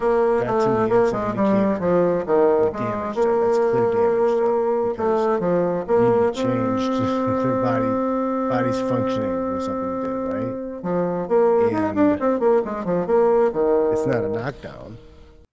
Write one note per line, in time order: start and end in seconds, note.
0.00 0.44 A#3
0.46 0.89 A3
0.89 1.12 A#3
1.12 1.34 G#3
1.35 1.79 G3
1.79 2.24 F3
2.26 2.71 D#3
2.72 3.14 G#3
3.14 4.95 A#3
4.97 5.39 A3
5.39 5.84 F3
5.87 6.32 A#3
6.34 10.82 C4
10.82 11.27 F3
11.28 11.71 A#3
11.71 11.93 D#4
11.94 12.17 D4
12.19 12.39 C4
12.39 12.62 A#3
12.65 12.84 G#3
12.84 13.06 F3
13.06 13.51 A#3
13.52 14.42 D#3